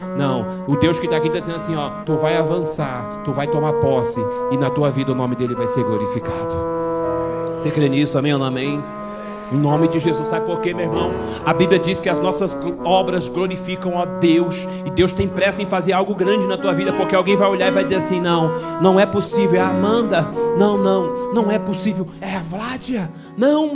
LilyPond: \new Staff \with { instrumentName = "bassoon" } { \time 4/4 \tempo 4 = 87 fis4 b8 ais8 gis4 dis4 | gis4 ais4 b4 gis4 | b4 e2.~ | e8 gis4. e8 a4 a,8~ |
a,8 e4 d8 cis8 b,4 fis8~ | fis2.~ fis8 b8 | cis'8 dis'8 b8 cis'8 dis'8 b8 e'4 | ais8 fis8 gis8 ais8 b4 fis4 | }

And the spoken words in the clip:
Não, o Deus que está aqui está dizendo assim: ó, tu vai avançar, tu vai tomar posse, e na tua vida o nome dele vai ser glorificado. Você crê nisso? Amém ou não amém? Em nome de Jesus, sabe por quê, meu irmão? A Bíblia diz que as nossas obras glorificam a Deus, e Deus tem pressa em fazer algo grande na tua vida, porque alguém vai olhar e vai dizer assim: não, não é possível, é a Amanda, não, não, não é possível, é a Vládia, não,